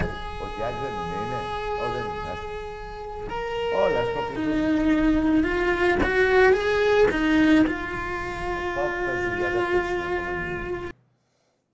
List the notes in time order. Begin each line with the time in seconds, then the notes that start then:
0.00 G#4
3.29 A#4
4.35 D#4
5.43 F4
6.03 F#4
6.52 G#4
7.10 D#4
7.67 F4